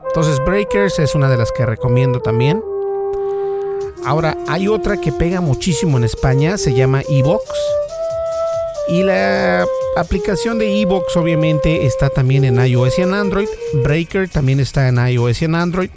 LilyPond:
\new Staff \with { instrumentName = "horn" } { \time 4/4 \tempo 4 = 137 c''4. b'8 c''2 | b'4 a'4 g'2~ | g'4 f'2.~ | f'4 ais'8 a'8 ais'4 g'4 |
c''4 d''4 e''2 | d''4 c''2 gis'8 ais'8 | c''1 | g'4 c''4 ais'8 a'8 ais'4 | }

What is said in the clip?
Entonces, Breakers es una de las que recomiendo también. Ahora, hay otra que pega muchísimo en España, se llama Evox. Y la aplicación de Evox obviamente está también en iOS y en Android. Breaker también está en iOS y en Android.